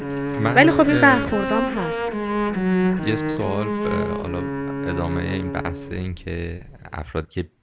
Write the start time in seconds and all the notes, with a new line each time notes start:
0.00 C#3
0.86 C#4
1.30 C4
1.72 A#3
2.12 G#3
2.55 F#3
2.97 D#3
3.42 G#3
4.23 C#3